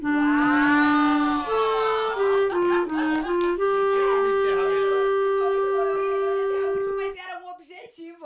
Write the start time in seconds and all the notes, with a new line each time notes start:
0.00 D4
1.46 A4
2.16 G4
2.51 F4
2.86 D#4
3.24 F4
3.57 G4